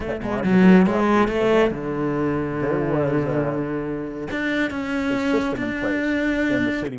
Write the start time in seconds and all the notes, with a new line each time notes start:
0.00 A3
0.22 G#3
0.43 F#3
0.86 G#3
1.28 A3
1.70 D3
4.30 D4
4.70 C#4
5.56 D4